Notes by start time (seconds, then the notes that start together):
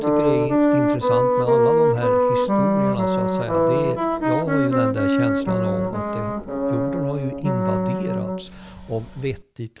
0.00 D3
0.48 D4
1.00 B3
1.45 A#3
1.99 B3
2.47 G3
2.96 F#3
3.46 E3
3.95 E4
4.20 D#4
4.45 C#4
4.70 C4
4.93 C#4
5.45 F#3
5.91 G#3
6.46 C#3
7.43 F#3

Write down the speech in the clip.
tycker är in- intressant med alla de här historierna så att säga, det är, jag har ju den där känslan av att det, jorden har ju invaderats av vettigt